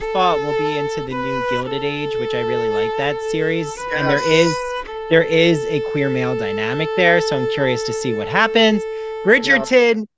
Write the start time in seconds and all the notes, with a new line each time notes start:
0.00 A4
1.11 B4
1.65 A4
3.77 B4
4.86 A4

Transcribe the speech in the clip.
fall we'll be into the new Gilded Age, which I really like that series. And there Yes. is there is a queer male dynamic there, so I'm curious to see what happens. Bridgerton,